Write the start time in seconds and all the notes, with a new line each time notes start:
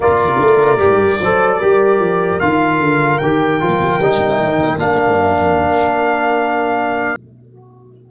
0.00 A#3 F4 A#4 D5
0.41 A3
0.78 G3 G4
1.20 F#3 A4 C5
1.59 G3 G4 A#4
1.99 F3
2.39 D#3 F4 F5
2.79 D3
3.18 D#3 G4 G5
3.60 F3 F4
3.99 G3 D#4
4.39 D#3
4.78 A#3 D4 F5